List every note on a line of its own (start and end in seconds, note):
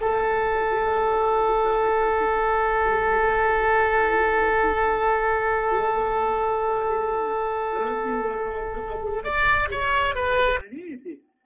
0.00 9.24 A4
9.24 9.68 D5
9.71 10.15 C#5
10.15 10.59 B4